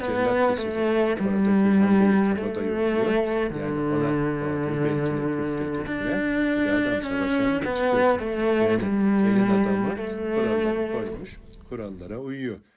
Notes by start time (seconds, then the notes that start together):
0.00 B3
0.57 A3
1.19 G3
2.36 A3
3.50 D3
5.86 D4
7.02 C#4
7.64 B3
8.19 A3
8.81 G3
9.96 A3